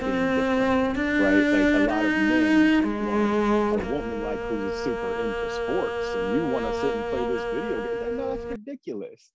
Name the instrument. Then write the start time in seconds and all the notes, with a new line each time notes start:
cello
0.00 C4
0.95 D4
1.89 D#4
2.83 G#3
3.83 A#3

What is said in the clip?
being different, right? Like a lot of men want a woman like who's super into sports and you want to sit and play this video game. No, that's ridiculous.